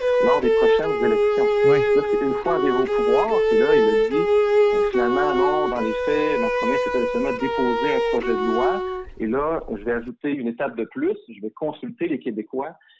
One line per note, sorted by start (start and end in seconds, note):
0.00 0.41 B4
0.41 0.83 A4
0.83 2.44 G#4
2.44 2.85 F#4
2.87 3.28 G#4
3.29 4.11 A4
4.11 4.93 G#4
4.93 5.75 F#4
5.76 7.38 B4
7.38 8.20 A#4
8.22 9.04 F#4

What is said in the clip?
lors des prochaines élections. Ouais. Là, c'est une fois arrivé au pouvoir que là, il a dit euh, finalement, non, dans les faits, ma promesse était de seulement déposer un projet de loi. Et là, je vais ajouter une étape de plus, je vais consulter les Québécois